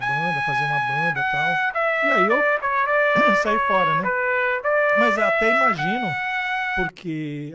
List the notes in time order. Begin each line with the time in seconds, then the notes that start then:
0.00 G#5
1.15 F#5
1.74 E5
2.29 D5
2.61 C#5
2.86 D5
3.45 C#5
4.03 B4
4.63 D5
5.17 E5
5.77 F#5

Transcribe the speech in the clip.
banda, fazer uma banda tal. E aí eu saí fora, né? Mas eu até imagino, porque